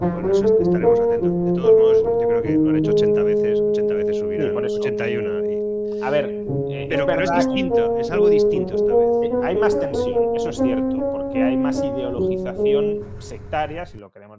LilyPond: \new Staff \with { instrumentName = "tuba" } { \time 4/4 \tempo 4 = 148 f8 g8 a8 f8 ais4 f4 | a4 ais4 dis4 gis4~ | gis1~ | gis1 |
cis4 cis'4 c'4 ais4 | gis4 fis8 gis8 ais4 b8 gis8 | cis'8 b8 ais4 c'4 cis'4 | c'4 cis'4 fis4 gis4 | }